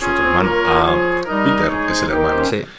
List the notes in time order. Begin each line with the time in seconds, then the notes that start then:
0.00 C#4 F4 G#4 C#5
0.22 C4
0.39 A#3 A#4
0.85 F3 G#4
1.24 G3 D#4 A#4 D#5
1.66 G#3 G#4 C#5
1.87 C5
2.09 D#3 G4 A#4
2.29 C#4 C5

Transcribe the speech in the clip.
su otro hermano, a Peter es el hermano. Sí.